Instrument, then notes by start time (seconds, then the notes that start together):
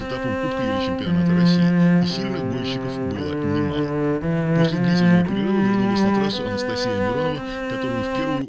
cello
0.00 C4
1.05 F3
2.10 C3
3.18 D3
4.21 E3
4.72 F3
5.27 G3
6.32 B3
7.36 C4